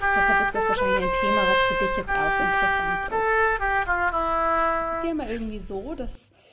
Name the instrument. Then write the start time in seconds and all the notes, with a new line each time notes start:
oboe
0.00 G4
0.54 A4
0.77 B4
1.00 C5
2.07 G4
3.11 A4
3.59 G4
3.86 F4
4.11 E4